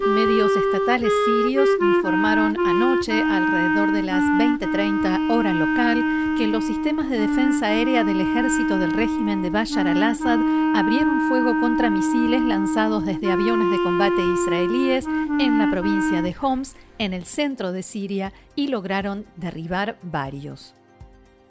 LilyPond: \new Staff \with { instrumentName = "clarinet" } { \time 4/4 \tempo 4 = 118 g'2 gis'4 g'8 f'8 | dis'4 f'4 dis'2 | d'4 dis'2.~ | dis'2 d'4 dis'4~ |
dis'2. d'4 | dis'1~ | dis'2 f'2~ | f'4. dis'8 d'4 dis'4 | }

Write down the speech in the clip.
Medios estatales sirios informaron anoche, alrededor de las 20:30 hora local, que los sistemas de defensa aérea del ejército del régimen de Bashar al-Assad abrieron fuego contra misiles lanzados desde aviones de combate israelíes en la provincia de Homs, en el centro de Siria, y lograron derribar varios.